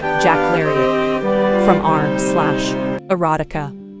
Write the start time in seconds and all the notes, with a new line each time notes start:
0.00 B3 D4 G4 G5
0.30 F5
0.62 C4 D#5
1.21 G3 B3 D5
1.52 F4
1.82 C3 G3 D#4 C5